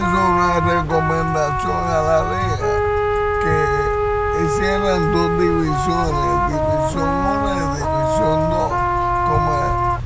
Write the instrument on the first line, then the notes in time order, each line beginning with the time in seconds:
trombone
0.00 F4
0.90 F#4
2.60 G#4
5.65 F#4
6.10 F4
6.51 D#4
6.92 C#4
7.83 D#4
8.69 F4